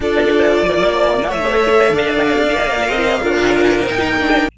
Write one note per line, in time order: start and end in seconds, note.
0.00 0.63 D4
0.00 1.30 F4
0.00 0.65 A4
0.00 1.30 D5
0.65 1.28 A#3
0.65 1.28 D5
1.28 1.93 A3
1.28 2.59 A4
1.28 1.93 C#5
1.28 1.95 E5
1.93 2.58 D4
1.93 2.89 D5
1.93 3.88 F5
2.59 2.88 A#3
2.59 3.21 A#4
2.88 3.20 C4
2.88 3.21 D#5
3.21 3.86 D4
3.21 3.85 F4
3.21 4.49 A#4
3.85 4.18 D#4
3.85 4.49 D#4
3.85 4.49 G5
4.18 4.49 D4